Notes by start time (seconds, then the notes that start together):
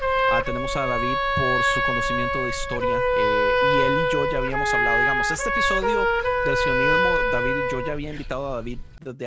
0.00 C5
0.44 C#5
2.79 B4
4.52 G#4
5.38 C#5
5.81 A#4
6.23 B4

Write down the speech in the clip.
Ah, tenemos a David por su conocimiento de historia eh, y él y yo ya habíamos hablado, digamos, este episodio del sionismo, David, yo ya había invitado a David desde